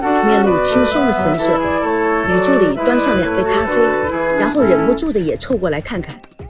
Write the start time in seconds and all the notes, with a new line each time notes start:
0.00 D4 F#4 A4 F#5
0.24 C#4
0.45 B3 B4 D5
0.69 A3
0.90 G#3 B3 E5
1.16 F#3
1.37 E3 E4 A4
1.59 G#4 D5
1.80 A3 A4 C#5
2.28 F#3 F#4 D5
2.75 G#3 E4 B4 E5
2.95 D5
3.21 A3 C#5
3.42 F#4 A4
3.52 G4
3.64 D3 F#4 B4
4.06 E3 E4 G#4
4.33 D4
4.53 A2 C#4 E4 A4